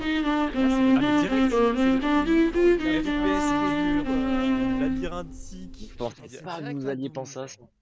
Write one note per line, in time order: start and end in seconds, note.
0.00 0.23 D#4
0.23 0.49 D4
0.54 1.00 C4
1.00 1.25 D4
1.28 1.51 C4
1.51 1.74 A#3
1.74 1.99 C4
2.02 2.26 D4
2.26 2.51 E4
2.54 2.79 F4
2.79 3.04 D#4
3.04 4.04 D4
4.04 5.05 C4